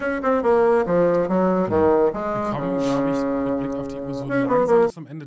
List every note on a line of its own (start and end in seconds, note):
0.00 0.21 C#4
0.22 0.42 C4
0.42 0.85 A#3
0.85 1.28 F3
1.28 1.69 F#3
1.69 2.11 D#3
2.13 2.55 G#3
2.55 4.26 C#3
4.27 4.47 C#4
4.47 4.67 B3
4.67 4.88 A#3